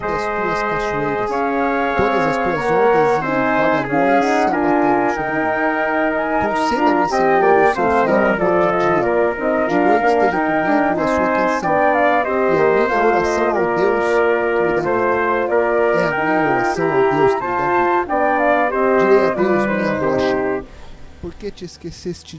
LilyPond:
<<
  \new Staff \with { instrumentName = "flute" } { \time 4/4 \tempo 4 = 93 dis''2 f''2 | fis''4 gis''4 f''8 fis''8 gis''4 | g''4. gis''8 ais''4 g''4 | f''8 dis''8 d''8 dis''8 d''8 dis''8 f''4 |
g''4 gis''4 g''8 f''8 dis''4 | f''8 dis''8 d''2 c''4 | d''4 g''4 ais''4 a''4 | g''8 f''8 dis''4 d''8 c''4. | }
  \new Staff \with { instrumentName = "trumpet" } { \time 4/4 c''2 cis''2~ | cis''4 c''4 gis'4 ais'4~ | ais'2. dis''8 d''8 | c''8 ais'8 a'4 ais'2~ |
ais'4 c''4 d''4 c''4~ | c''4 ais'2 c''4 | ais'2 g'4 c''4 | d''4 c''4 b'4 g'4 | }
  \new Staff \with { instrumentName = "horn" } { \time 4/4 gis'1 | ais'4 dis'4 cis'8 dis'8 f'4 | dis'2~ dis'8 f'8 g'4 | c'4 f'4. dis'8 f'8 d'8 |
dis'2 d'4 g'4 | f'1~ | f'4 dis'8 f'8 g'4 f'4 | d'4 g'4 f'8 dis'4. | }
  \new Staff \with { instrumentName = "bassoon" } { \time 4/4 gis2 cis'4 c'4 | ais4 c'4 cis'4 d'4 | dis'2~ dis'8 d'8 c'8 ais8 | a8 g8 f4 ais8 c'8 d'8 ais8 |
dis'8 d'8 c'4 b4 c'8 ais8 | a4 ais2 a4 | ais4 dis'4 e'4 f'4 | b4 c'4 g4 c4 | }
>>